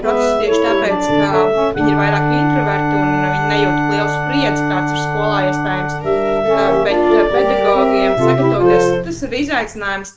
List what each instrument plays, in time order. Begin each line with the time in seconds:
0.00 tuba G#3, saxophone B3, viola B4, clarinet E5
0.44 tuba A3, saxophone E4, viola A4, clarinet C#5
0.67 tuba G3
0.84 tuba F#3, saxophone D4, clarinet D5
1.08 tuba D3
1.30 tuba A3, clarinet E5
1.52 saxophone C#4
1.73 tuba D3, saxophone D4, clarinet F#5
6.00 tuba G3, viola A#4, clarinet E5
6.44 tuba A3, saxophone C#4, viola A4
6.65 tuba A#3, viola G4
6.87 saxophone D4, viola F4, clarinet D5
7.08 tuba A3
7.29 tuba G3, saxophone G4, viola A#4
7.73 tuba C4, clarinet E5
8.16 tuba C3, saxophone F4, viola A4
8.36 saxophone E4, viola G4
8.55 tuba F3, saxophone F4, viola A4, clarinet C5